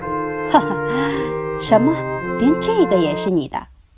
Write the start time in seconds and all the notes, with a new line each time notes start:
0.00 D#3 F4 A4 C5
0.54 D3 A#4
1.11 D#3 G4 C5
1.66 C3 D#4 A4
1.94 G4
2.19 F3 C4 A4
2.78 F4
3.03 D#4